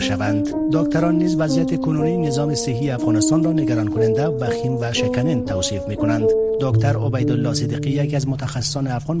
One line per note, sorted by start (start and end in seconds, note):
0.00 0.24 C4
0.24 0.49 D4
0.52 0.73 D#4
0.73 0.98 D4
0.98 1.47 D#4
1.47 1.97 C4
1.99 2.98 A#3
2.98 3.95 D#4
3.95 4.44 A3
4.44 4.94 A#3
4.96 5.45 B3
5.45 5.95 C#4
5.98 6.19 D4
6.19 6.69 A3
6.70 7.17 A2
7.17 8.16 D3